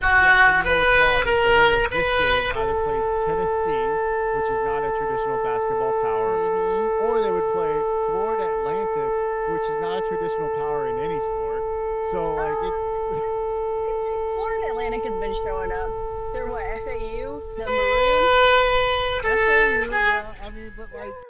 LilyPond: \new Staff \with { instrumentName = "oboe" } { \time 4/4 \tempo 4 = 95 fis'4 b'4 ais'4 b'4 | a'1~ | a'1~ | a'1~ |
a'1~ | a'1~ | a'1 | b'2~ b'8 a'4 gis'8 | }